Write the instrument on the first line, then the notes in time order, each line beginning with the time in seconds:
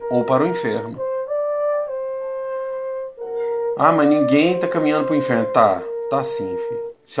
horn
0.00 A#4
0.96 C5
1.27 D5
1.87 C5
3.17 A#4
3.79 D5
4.41 C5
5.68 A#4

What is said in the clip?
ou para o inferno. Ah, mas ninguém está caminhando para o inferno. Tá, tá sim, filho. Se